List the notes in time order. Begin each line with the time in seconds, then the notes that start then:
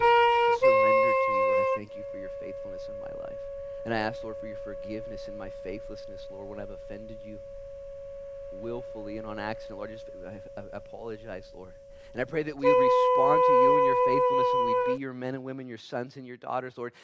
0.00 A#4
0.61 C5
1.80 C#5
12.62 B4